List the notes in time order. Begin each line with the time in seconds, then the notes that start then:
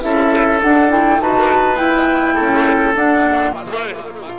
0.00 C#4 E4 A4 E5
0.61 D4 F#5
0.89 E4 G5
1.19 D#4 F#4 B4 A5
1.76 E4 G5
2.34 A4
2.40 C#4
2.95 D4 F#5